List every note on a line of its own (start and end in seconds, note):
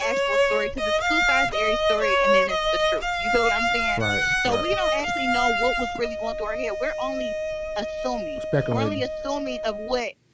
0.00 0.74 C#5
0.77 1.00 D#5
1.00 1.50 F5
1.51 2.00 D#5
2.00 2.48 C#5
2.48 2.98 D#5
3.01 4.00 F5
4.00 4.50 F#5
4.51 5.01 D#5
5.03 6.00 F5
6.00 10.00 D#5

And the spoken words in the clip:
actual story because it's two sides to every story, and then it's the truth. You feel what I'm saying? right. So right. we don't actually know what was really going through our head. We're only assuming. We're only assuming of what